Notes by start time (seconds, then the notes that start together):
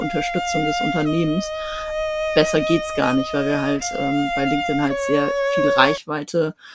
0.00 F5
1.05 D#5
3.80 F5
4.89 C#5